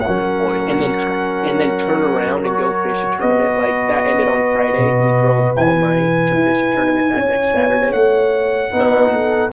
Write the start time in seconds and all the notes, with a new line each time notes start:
0.00 C#4 A#4 F#5
0.08 F#3
2.41 F#4 C#5
3.19 B3 B4 D#5
4.77 B2
5.56 E3 E4 G#5
6.33 E4
6.73 D#4
7.16 C#4 C#5
7.54 B3
7.92 A3 F#5
8.71 B3 D#4 B4
9.12 A4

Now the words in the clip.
Water's boiling. And then, and then turn around and go fish a tournament. Like that ended on Friday. We drove all night to fish a tournament that next Saturday. Um,